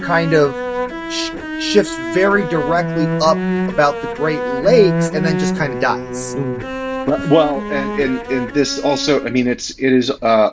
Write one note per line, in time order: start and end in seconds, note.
0.00 0.45 C#4
0.45 0.89 B3
0.89 1.36 E4
1.40 1.85 D#4
1.85 2.32 E4
2.32 2.76 B3
2.76 3.23 E3
3.26 3.70 F#3
3.70 4.16 A#3
4.16 4.63 B3
4.65 5.12 E3
5.12 5.56 F#3
5.56 6.60 B2
6.62 7.08 C4
7.09 7.54 C#4
7.54 8.01 G#3
8.04 8.25 A#3
8.25 8.48 B3
8.50 9.43 C#4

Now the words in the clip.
kind of sh- shifts very directly up about the Great Lakes and then just kind of dies. Well, and and and this also, I mean, it's it is uh,